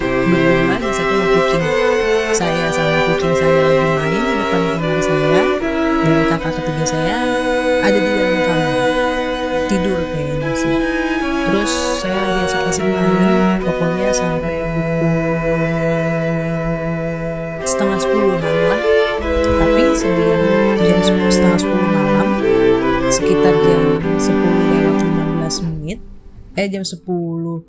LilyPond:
<<
  \new Staff \with { instrumentName = "violin" } { \time 4/4 \tempo 4 = 75 c''4 e''4 fis''4 g''4 | e''2 d''4 e''4 | fis''1~ | fis''4 gis''2 fis''4 |
e''4 dis''4 e''2~ | e''2. d''4 | e''4 c''4 d''8 c''8 b'4 | a'8 b'16 c''16 a'4 g'2 | }
  \new Staff \with { instrumentName = "violin" } { \time 4/4 g'4 c''2 d''4 | c''4 ais'4 b'4 ais'4 | b'1~ | b'2 cis''2 |
ais'4 b'2.~ | b'2 c''4 b'8 a'8 | b'4 a'2 g'4~ | g'4 fis'4 d'2 | }
  \new Staff \with { instrumentName = "viola" } { \time 4/4 e'4 g'4 a'4 g'4~ | g'2 fis'4 e'4 | dis'1~ | dis'4 e'2 fis'4~ |
fis'2 gis'2~ | gis'2 g'4 gis'8 a'8 | e'2 d'2 | e'4 d'8 c'8 b2 | }
  \new Staff \with { instrumentName = "cello" } { \time 4/4 c4 c'4 b8 a8 b4 | c'4 cis'4 d'4 cis'4 | b1~ | b4 e'8 dis'8 cis'8 b8 ais4 |
fis4 b4 e2~ | e2 c'4 f'4 | gis4 a8 g8 fis4 g4 | c4 d4 g2 | }
>>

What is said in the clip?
berdua dan satu sama kucing. Saya sama kucing saya lagi main di depan kamar saya dan kakak ketiga saya ada di dalam kamar. Tidur kayaknya sih. Terus saya lagi asik-asik main. Pokoknya sampai pukul setengah sepuluhan lah. Tapi sebelum jam setengah sepuluh malam sekitar jam 10 lewat 15 menit eh jam 10